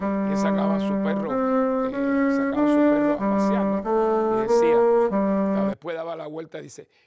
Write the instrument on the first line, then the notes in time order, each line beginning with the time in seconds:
bassoon
0.00 G3
1.27 C4
1.91 C#4
2.54 D4
3.18 G3
3.83 A3
4.46 A#3
5.10 G3